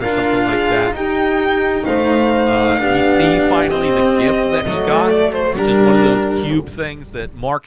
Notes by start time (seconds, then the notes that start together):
0.00 D4 F4 A#4 F5
0.49 G#4
0.91 D#4 G4 G5
1.84 A3 C5 F5
2.78 B3 D4 G4
3.69 C4 D#5
4.65 F#3 A3 A4
5.09 D5
5.32 C5
5.55 G3 D4 G4 A#4